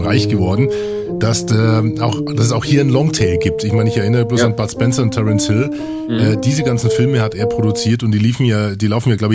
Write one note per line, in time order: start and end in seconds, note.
0.00 0.52 G#2
0.52 1.04 G#3
1.07 1.59 F3
1.59 2.10 D#3
2.10 2.63 D3
2.64 3.16 D#3
3.16 3.68 A3
3.68 4.73 A#3
4.76 5.26 C4
5.26 5.78 D4
5.79 6.32 D#4
6.33 6.58 C4
6.58 6.83 A#3
6.83 7.35 A3
7.38 7.90 A#3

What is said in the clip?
reich geworden, dass, der auch, dass es auch hier ein Longtail gibt. Ich meine, ich erinnere bloß ja. an Bud Spencer und Terence Hill. Mhm. Äh, diese ganzen Filme hat er produziert und die liefen ja, die laufen ja, glaube